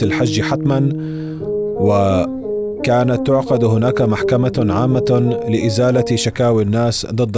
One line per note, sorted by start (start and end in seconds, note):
0.00 1.40 D#3
1.40 1.75 G#3
1.75 2.08 A#3
2.08 2.42 C4
2.42 2.77 G#3
2.79 3.14 C#4
3.14 3.46 C4
3.46 3.81 A#3
3.81 4.16 G#3
4.18 4.53 G3
4.54 4.89 D#3
4.90 5.25 G#3
5.25 5.58 A#3
5.58 5.92 C#4
5.92 6.27 A#3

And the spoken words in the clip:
الحج حتما وكانت تعقد هناك محكمة عامة لإزالة شكاوي الناس ضد